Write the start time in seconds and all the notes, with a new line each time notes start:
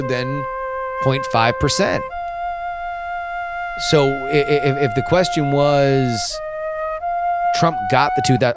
0.00 C5
2.09 F5
6.29 D#5
7.00 F5
7.69 F#5